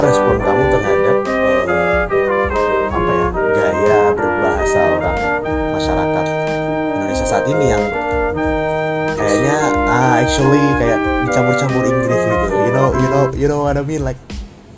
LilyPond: <<
  \new Staff \with { instrumentName = "trumpet" } { \time 4/4 \tempo 4 = 144 g'4 d''2 dis''4 | f''4 dis''8 d''8 c''4 cis''4 | ais'4 c''4 ais'4 dis''4 | f''4 g''2.~ |
g''2 f''2 | g''2 dis''4 f''4 | g''4 gis''4 g''4 f''4 | dis''8 d''8 dis''4 d''4 c''4 | }
  \new Staff \with { instrumentName = "horn" } { \time 4/4 d'4 g'4 b'4 c''4 | d''4 b'4 c''8 ais'8 gis'4 | ais'4 gis'4 f'4 g'4 | ais'1~ |
ais'4 c''2 ais'4~ | ais'1~ | ais'2~ ais'8 c''8 d''4 | c''2 b'4 g'4 | }
  \new Staff \with { instrumentName = "trombone" } { \time 4/4 b4 d'4 g'2 | gis'4 g'8 f'8 dis'4 f'4 | dis'2 d'4 dis'4~ | dis'8 d'8 dis'2.~ |
dis'2. d'4 | dis'2 g'4 f'4 | dis'4 f'4 g'2~ | g'4 gis'8 f'8 d'8 dis'16 f'16 e'4 | }
  \new Staff \with { instrumentName = "tuba" } { \time 4/4 g4 b4 g4 c'4 | f4 g4 gis8 g8 f4 | g4 gis4 ais8 gis8 g8 dis8 | ais4 dis2. |
dis'8 d'8 c'8 ais8 gis4 ais4 | dis2 dis'4 d'4 | dis'4 d'4 dis'4 b4 | c'4 f4 g4 c4 | }
>>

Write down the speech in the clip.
respon kamu terhadap eh, apa ya gaya berbahasa orang masyarakat Indonesia saat ini yang kayaknya ah actually kayak dicampur-campur Inggris gitu. You know, you know, you know what I mean like